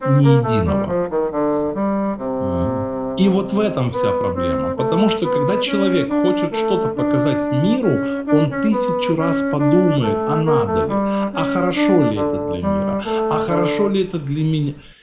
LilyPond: \new Staff \with { instrumentName = "bassoon" } { \time 4/4 \tempo 4 = 138 c'8 ais8 a8 g8 f8 dis8 d4 | g4 c2.~ | c4 b4 c'4 a4 | b4 cis'4 d'4 a4 |
d'2 cis'4 d'8 cis'8 | b4 cis'4 d'4 a4 | ais8 a8 g4 cis'4 d'4 | d4 g4 a4 d4 | }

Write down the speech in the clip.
ни единого. А-а-а. И вот в этом вся проблема. Потому что когда человек хочет что-то показать миру, он тысячу раз подумает, а надо ли, а хорошо ли это для мира, а хорошо ли это для меня.